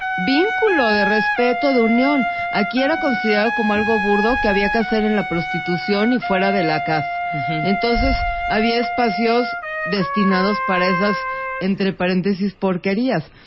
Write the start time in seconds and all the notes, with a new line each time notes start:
0.00 F#5
0.67 G#5
1.36 F5
2.76 F#5
3.43 G#5
4.80 F#5
6.21 F5
9.62 D#5
9.99 C#5
10.30 C5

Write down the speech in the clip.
vínculo, de respeto, de unión. Aquí era considerado como algo burdo que había que hacer en la prostitución y fuera de la casa. Entonces, había espacios destinados para esas, entre paréntesis, porquerías.